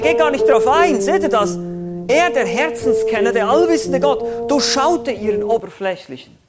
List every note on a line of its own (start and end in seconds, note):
0.00 0.34 A#3
0.37 0.72 A3
0.73 1.39 G3
1.39 2.09 F3
2.11 2.80 A#3
2.81 3.15 A3
3.15 3.49 G3
3.49 3.84 A3
3.84 4.00 F3
4.00 4.18 A3
4.18 5.22 A#3
5.22 5.57 G#3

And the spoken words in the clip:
geht gar nicht darauf ein. Seht ihr das? Er, der Herzenskenner, der allwissende Gott, durchschaute ihren oberflächlichen